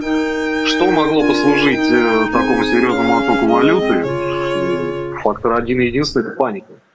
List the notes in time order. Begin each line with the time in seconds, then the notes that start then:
0.00 D#4 A#4 G5
1.15 D4 F4 G#5
1.71 D#4 G5
2.32 C4 G#4 G#5
2.89 C#4 F5
3.47 G#3 D#5
3.76 C4
4.02 C#3 F4 C#5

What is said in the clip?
что могло послужить э, такому серьезному оттоку валюты? Фактор один и единственный– это паника